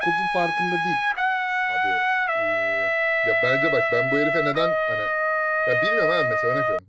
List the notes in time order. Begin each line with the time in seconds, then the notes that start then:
0.00 G#5
1.16 F#5
2.27 E5
4.54 D#5